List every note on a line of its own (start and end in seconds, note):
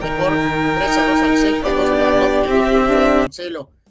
0.00 0.82 D#3
0.00 1.64 D#4
0.00 1.64 A#4
0.00 1.62 G5
0.82 1.62 D#4
1.62 2.45 B3
1.62 2.47 D4
1.62 3.27 G4
1.62 2.44 D5
2.46 3.27 C4
2.46 2.88 C4
2.46 3.27 E5
2.88 3.27 D4